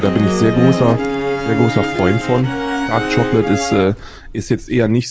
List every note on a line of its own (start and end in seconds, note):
0.00 0.51 F#3
0.00 0.25 C4
0.00 2.42 G#4
0.00 0.97 D#5
0.26 0.50 A#3
0.51 0.75 F3
0.51 0.96 C4
0.75 0.98 D#3
0.96 1.95 C#3
0.96 1.68 C#4
0.96 2.43 F5
1.68 1.92 D#4
1.93 2.20 C#4
1.93 2.18 F4
2.19 2.44 C4
2.19 2.43 D#4
2.42 2.90 A#3
2.42 2.90 C#4
2.42 2.90 A#4
2.42 3.41 F#5
2.90 3.39 C4
2.90 3.38 D#4
2.90 3.89 G#4
3.40 3.89 C#4
3.40 3.90 C#4
3.40 3.90 F5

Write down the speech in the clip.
da bin ich sehr großer, sehr großer Freund von. Dark Chocolate ist, äh, ist jetzt eher nicht